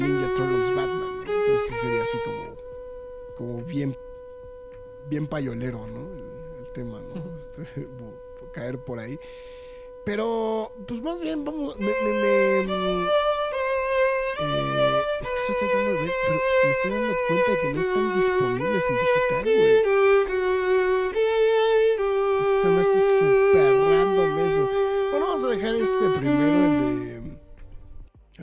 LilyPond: \new Staff \with { instrumentName = "violin" } { \time 4/4 \tempo 4 = 71 fis'4. gis'8 ais'4 b'4~ | b'1~ | b'1~ | b'2 c''4 d''4 |
c''4 d''4 b'4 c''4 | b'4 fis'4 b'4 a'8 g'8 | fis'4 a'4 g'2~ | g'2~ g'8 fis'8 d'4 | }